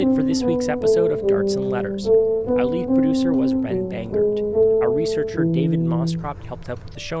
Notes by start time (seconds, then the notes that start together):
0.00 C4
0.40 B3
0.81 A3
1.22 G3
2.04 A3
2.46 B3
2.87 C4
3.68 F#3
4.11 G#3
4.52 A3
5.34 E3